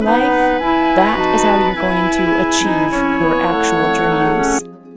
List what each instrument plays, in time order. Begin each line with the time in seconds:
0.00 bassoon B3, clarinet D#4, oboe B4, flute F#5
0.58 bassoon E4, clarinet E4, flute G#5
1.12 bassoon D#4, clarinet F#4, flute A5
1.73 clarinet E4, bassoon E4, flute G#5
2.63 bassoon D#4
2.91 bassoon C#4, oboe C#5
3.20 bassoon B3
3.46 bassoon A3, flute F#5
4.07 clarinet D#4
4.35 clarinet C#4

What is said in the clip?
life. That is how you're going to achieve your actual dreams.